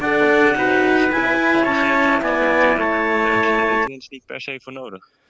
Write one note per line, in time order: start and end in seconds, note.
0.00 0.55 D4
0.00 0.56 A4
0.00 0.56 D5
0.00 1.11 F#5
0.55 1.10 D#4
0.55 1.11 F#4
0.55 1.63 B4
1.11 3.87 E4
1.11 1.65 E4
1.11 1.64 G#5
1.63 2.21 C#4
1.63 2.19 C#5
1.63 2.19 A5
2.21 2.76 B3
2.21 2.78 D5
2.21 2.77 G#5
2.76 3.87 A3
2.76 3.87 C#5
2.76 3.87 A5